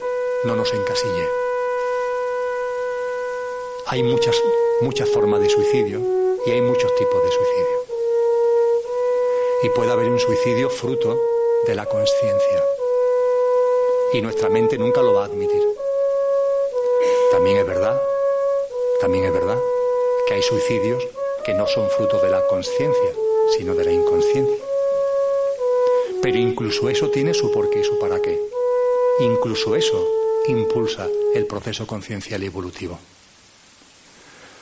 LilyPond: \new Staff \with { instrumentName = "horn" } { \time 4/4 \tempo 4 = 61 b'1 | ais'4 gis'4 fis'8 b'4. | ais'4 b'2 ais'4 | cis''4 b'4. a'8 b'8 gis'8 |
cis''4 b'4 cis''4 b'4~ | b'4. cis''16 dis''16 cis''4 b'8 a'8 | gis'4 cis''4 b'8 fis'8 gis'4~ | gis'4 b'4 a'4. gis'8 | }